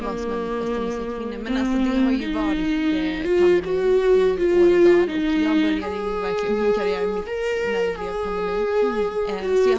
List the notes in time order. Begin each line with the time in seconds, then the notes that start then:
0.00 A#3
1.47 C4
2.20 D#4
3.24 F4
3.64 F#4
4.37 F4
5.07 D#4
5.81 G#4
7.26 A#4
7.95 G#4
9.41 F#4